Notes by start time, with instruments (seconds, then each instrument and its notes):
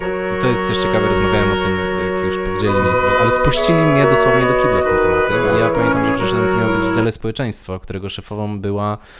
0.00 bassoon F#3, clarinet F#4, oboe A#4, flute C#5
2.64 bassoon B3, oboe B4, flute D#5
3.53 clarinet G#4, oboe C#5, flute E5
3.97 bassoon A#3, clarinet F#4
4.40 bassoon B3, flute D#5
4.83 bassoon D#3, oboe B4
5.28 bassoon E3, clarinet G#4, flute C#5
5.72 clarinet C#4, oboe A#4
5.95 oboe G#4
6.18 bassoon F#3, clarinet F#4, oboe A#4
6.62 clarinet E4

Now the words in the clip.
I to jest też ciekawe, rozmawiałem o tym, jak już powiedzieli mi, Mhm. po prostu, ale spuścili mnie dosłownie do kibla z tym tematem. Tak. I ja pamiętam, że przyszedłem, to miało być w dziale społeczeństwa, którego szefową była,